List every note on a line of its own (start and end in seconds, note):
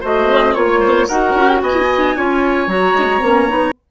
0.00 0.55 A3
0.00 0.54 F#4
0.00 0.54 C5
0.00 0.53 D#5
0.53 1.09 A#3
0.53 1.07 F4
0.53 1.07 C#5
0.53 0.80 C#5
0.80 1.06 C5
1.07 1.33 D#4
1.07 2.15 F#4
1.07 1.61 A#4
1.07 1.61 F#5
1.33 1.60 C#4
1.61 2.15 B3
1.61 2.15 D#5
1.61 2.70 G#5
2.15 2.67 C#4
2.15 2.67 F4
2.15 3.72 C#5
2.67 2.93 F#3
2.67 3.21 F#4
2.67 3.72 A#5
2.93 3.20 G#3
3.21 3.48 A#3
3.21 3.48 C#4
3.48 3.72 B3
3.48 3.72 D#4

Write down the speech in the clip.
one of those lucky few que tipo